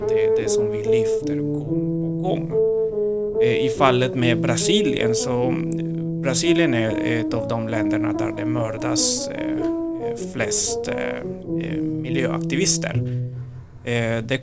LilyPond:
\new Staff \with { instrumentName = "tuba" } { \time 4/4 \tempo 4 = 144 a4 gis4 a4 d4 | e2 a4 gis4 | a4 fis4 e4 gis4 | a8 b8 e2~ e8 e'8~ |
e'8 dis'4 cis'4 dis'4 e'8 | dis'8 cis'8 dis'8 b8 cis'8 dis'8 e'4 | ais8 fis8 gis8 ais8 b4 fis8 e8 | dis4 e2 b,4 | }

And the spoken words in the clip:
det, det som vi lyfter gång på gång. Eh, I fallet med Brasilien så Brasilien är ett av de länderna där det mördas eh, eh, flest miljöaktivister. Det